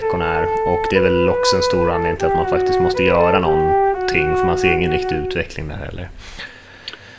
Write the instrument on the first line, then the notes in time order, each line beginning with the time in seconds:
flute
0.00 A4
0.93 B4
1.91 A4
2.19 G4
2.42 F#4
2.93 B4
3.18 A4
3.43 G4
3.93 F#4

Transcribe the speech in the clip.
veckorna är. Och det är väl också en stor anledning till att man faktiskt måste göra någonting för man ser ingen riktig utveckling där heller.